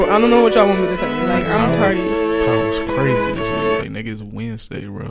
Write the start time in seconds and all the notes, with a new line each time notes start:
0.00 D4 F#4 A4 D5
0.24 C#4
0.49 B3 B4
0.70 A3
0.96 G#3 B3 E5
1.19 F#3
1.43 E3 E4 A4
1.69 G#4 D5
1.90 A3 A4 C#5
2.86 G#3 B4
3.35 A3 A4 C#5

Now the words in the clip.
What, I don't know what y'all want me to say. Like, I'm Power- tardy. Power's crazy this week. Like niggas Wednesday, bro.